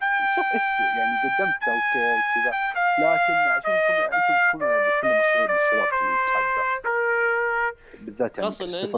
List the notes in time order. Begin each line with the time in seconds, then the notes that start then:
0.00 G5
1.60 G#5
2.51 G5
2.75 F5
3.63 D#5
4.11 F5
4.60 D5
5.02 D#5
5.47 D5
5.91 C5
6.84 A#4